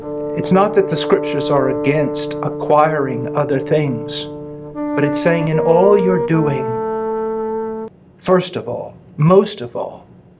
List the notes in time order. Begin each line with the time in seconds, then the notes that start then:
0.00 D3
4.73 D4
5.50 A#3
6.30 A3